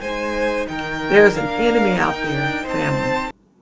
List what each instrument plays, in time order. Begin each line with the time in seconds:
0.00 cello G#3, viola D#4, violin C5 G#5
0.68 cello D#3, violin A#4 G5
1.32 cello A#3, viola D4, violin F5
1.99 viola D#4, cello D#4, violin G5
2.32 cello D4
2.62 cello C4, violin C5 A5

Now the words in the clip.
There's an enemy out there, family.